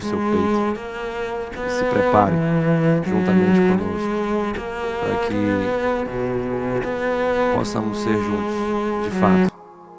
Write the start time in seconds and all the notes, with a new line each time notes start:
0.02 G#3
0.75 A#3
1.56 B3
2.26 E3
3.06 F#3
3.78 G#3
4.56 A#3
5.31 B3
6.06 B2
6.83 B3
7.62 G#3
9.11 F#3